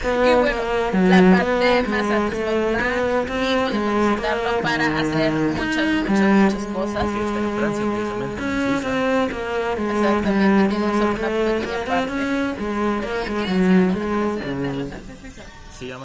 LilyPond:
\new Staff \with { instrumentName = "cello" } { \time 4/4 \tempo 4 = 129 b4 ais4 fis4 b4 | gis4 a4 b4 c'4 | gis4 ais4 dis2 | dis'4 g4 gis2~ |
gis2 cis'4 c'4 | ais4 gis4 g4 gis4 | a4 ais8 c'8 cis'4 gis4 | ais8 gis8 fis4 gis4 cis4 | }